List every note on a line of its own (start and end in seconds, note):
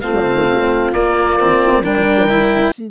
0.00 0.92 A3
0.00 0.93 C4
0.00 1.82 F4
0.00 0.91 F5
0.92 1.83 A#3
0.92 1.39 A#3
0.92 1.84 D5
1.39 1.83 C4
1.82 2.72 G3
1.82 2.28 D4
1.82 2.72 A#4
1.82 2.72 G5
2.28 2.72 E4